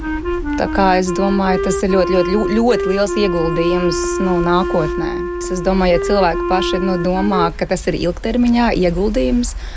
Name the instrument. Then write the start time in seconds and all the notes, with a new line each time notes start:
clarinet
0.00 D#4
0.21 F4
0.41 D4
0.61 D#4
1.03 F4
1.42 G4
1.86 F4
2.65 G4
3.04 F4
5.89 G4
6.29 F4
7.11 D#4
7.28 G#4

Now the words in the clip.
Tā kā es domāju, tas ir ļoti, ļoti, ļoti liels ieguldījums nu, nākotnē. Es domāju, ja cilvēki paši nu, domā, ka tas ir ilgtermiņā ieguldījums,